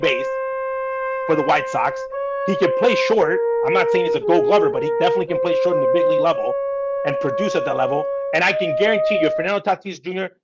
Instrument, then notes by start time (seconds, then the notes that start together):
horn
0.00 C5
2.11 C#5
2.63 C5
3.17 A#4
4.21 G#4
4.72 A#4
5.28 C5
6.29 C#5
8.44 D#5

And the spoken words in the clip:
base for the White Sox." He can play short. I'm not saying he's a Gold Glover, but he definitely can play short in the big league level and produce at that level. And I can guarantee you, if Fernando Tatis Jr.